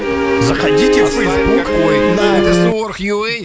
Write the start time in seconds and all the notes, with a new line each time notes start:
0.00 A#3 C#4 G4 A#4
0.56 C4 D#4 G#4
1.08 A#3 C#4 A#4
1.36 G4
1.64 G#3 D#4 G#4 C5
2.16 G3 F4 D5
2.44 F3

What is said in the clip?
Заходите А в сайт Facebook. какой? На... VTSU.org.ua.